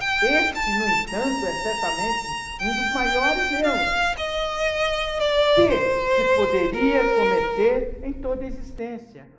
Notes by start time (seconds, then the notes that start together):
0.00 G5
0.54 A5
1.07 A#5
2.59 G5
3.63 F5
4.17 D#5
5.20 D5
5.68 C5
6.73 A#4